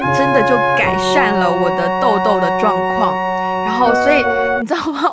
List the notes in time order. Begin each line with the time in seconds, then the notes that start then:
0.00 C#3 F4 C#5 G#5
0.84 F#3 F#4 A#5
3.82 B3 D#5 F#5
4.21 A#3 C#5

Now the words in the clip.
真的就改善了我的痘痘的状况，然后所以你知道吗？